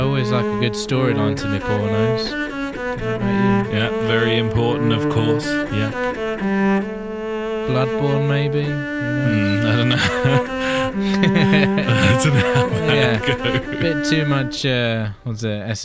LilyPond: \new Staff \with { instrumentName = "cello" } { \time 4/4 \tempo 4 = 132 gis2 cis4 cis'8 b8 | a4 d'8 cis'8 b8 a8 g4 | a2 d2 | d'8 cis'8 b8 a8 g4 a4~ |
a2. d'4~ | d'2 b4 c'4 | g2 c'4 b4 | a4 b8 c'8 d'2 | }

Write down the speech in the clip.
always like a good storyline to my pornos. Don't know about you. Yeah, very important, of course. Yep. Bloodborne, maybe. Who knows? Hmm, I don't know. I don't know how Yeah. goes. Bit too much. Uh, what's it? S